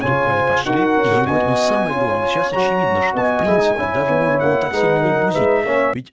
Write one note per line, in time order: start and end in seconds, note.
0.00 0.65 C#3
0.00 0.65 F4
0.00 0.30 C#5
0.00 0.63 G#5
0.30 0.61 C5
0.64 0.96 D#4
0.64 1.88 F#4
0.64 1.26 A#4
0.64 1.26 F#5
0.96 1.27 C#4
1.26 1.92 B3
1.26 1.89 D#5
1.26 2.51 G#5
1.88 2.54 C#4
1.88 2.51 F4
1.88 3.14 C#5
2.51 3.13 F#3
2.51 3.46 F#4
2.51 3.14 A#5
3.13 3.44 B3
3.13 3.77 D#5
3.13 4.39 G#5
3.45 3.76 G#3
3.45 3.58 E4
3.58 3.74 D#4
3.77 4.08 C#4
3.77 4.71 E4
3.77 4.71 C#5
4.08 4.39 B3
4.39 4.71 A#3
4.39 5.33 F#5
4.71 5.02 G#3
4.71 5.66 D#4
4.71 5.01 B4
5.01 5.33 F#3
5.01 5.31 A#4
5.31 5.65 G#3
5.31 5.62 B4
5.31 5.93 E5
5.64 5.93 A#3
5.64 5.93 C#4
5.64 5.93 C#5